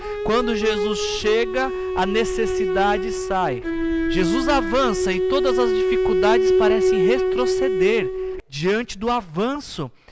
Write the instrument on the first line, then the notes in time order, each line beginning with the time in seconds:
viola
0.00 G#4
1.21 F#4
3.62 E4
4.78 F#4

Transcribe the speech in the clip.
Quando Jesus chega, a necessidade sai. Jesus avança e todas as dificuldades parecem retroceder diante do avanço